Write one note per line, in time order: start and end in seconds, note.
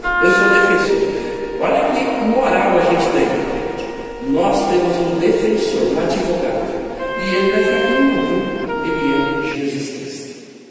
0.02 0.87 F4
0.87 6.96 A#4
6.97 8.68 C5
8.68 9.55 A#4